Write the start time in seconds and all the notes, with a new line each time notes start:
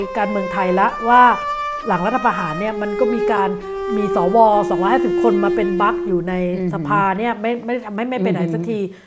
0.00 C5
0.89 D5
1.81 D#5
2.68 G#4
3.61 G4
4.51 F4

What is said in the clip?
การเมืองไทยละว่าหลังรัฐประหารเนี่ยมันก็มีการมีสว 250 คนมาเป็นบั๊กอยู่ในอือหือสภาเนี่ยไม่ไม่ทำให้ไม่ไปไหนอือหือสักที